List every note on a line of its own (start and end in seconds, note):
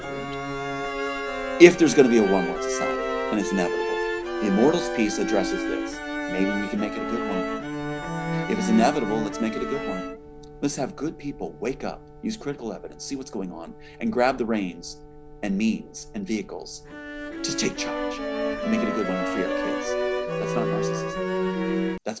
0.00 0.85 C#3
0.00 1.68 G#4
0.00 2.54 C#5
0.00 1.69 F5
0.85 1.25 C#4
1.25 1.67 C4
1.68 2.55 A#3
1.68 3.37 G4
1.68 2.55 G5
2.55 3.38 C4
2.55 2.96 C5
2.55 3.38 E5
2.96 3.38 A#4
3.38 4.22 F4
3.38 5.07 F4
3.38 4.23 A4
3.38 4.23 A5
4.22 5.06 B3
4.22 5.06 D5
4.22 5.92 G5
5.06 5.93 C#4
5.06 5.90 E4
5.06 17.74 A4
5.90 6.75 D4
5.90 6.78 D4
5.90 6.77 F#5
6.76 7.59 A3
6.76 7.60 C#4
6.76 7.62 E5
7.59 8.02 D3
7.59 9.72 D4
7.59 9.31 F#5
8.06 8.48 E3
8.48 8.88 F#3
8.88 9.30 D3
9.31 10.14 A3
9.31 10.15 E5
9.73 10.12 C#4
10.12 16.90 D3
10.12 17.31 D4
10.12 18.61 F#5
16.90 17.33 D4
17.31 17.76 C#4
17.31 17.73 E4
17.75 18.16 B3
17.75 18.15 D4
17.75 19.02 D5
18.15 18.58 A3
18.15 18.58 C#4
18.59 19.01 G#3
18.59 19.03 B3
18.59 19.46 E5
19.02 19.44 A#3
19.02 19.44 C#4
19.02 19.85 C#5
19.44 20.27 B3
19.44 19.84 D4
19.44 20.29 D5
19.84 20.26 F#4
19.84 21.12 B4
20.27 21.11 E3
20.27 21.14 G4
20.27 21.98 C#5
21.14 21.98 F#3
21.14 21.55 F#4
21.14 21.98 A#4
21.55 21.97 E4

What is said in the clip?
groomed. If there's going to be a one world society, and it's inevitable, the Immortals piece addresses this. Maybe we can make it a good one. If it's inevitable, let's make it a good one. Let's have good people wake up, use critical evidence, see what's going on, and grab the reins and means and vehicles to take charge and make it a good one and free our kids. That's not narcissism. That's